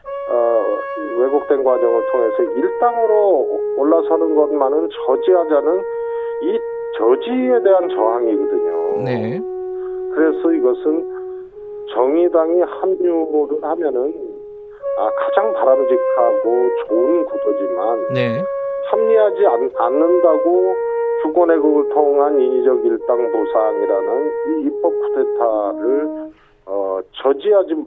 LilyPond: \new Staff \with { instrumentName = "horn" } { \time 4/4 \tempo 4 = 73 cis''2 c''4 ais'4 | gis'2 ais'2~ | ais'4 fis'4 gis'4 fis'4~ | fis'2 gis'2~ |
gis'2 cis''4 c''4 | ais'8 c''8 cis''2 c''8 ais'8 | c''4 ais'4 gis'2 | ais'2 gis'4 dis'4 | }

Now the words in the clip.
어, 왜곡된 과정을 통해서 일당으로 올라서는 것만은 저지하자는 이 저지에 대한 저항이거든요. 네. 그래서 이것은 정의당이 합류를 하면은 아, 가장 바람직하고 좋은 구도지만 네. 합리하지 않, 않는다고 주권의국을 통한 인위적 일당 보상이라는 이 입법 쿠데타를 어, 저지하지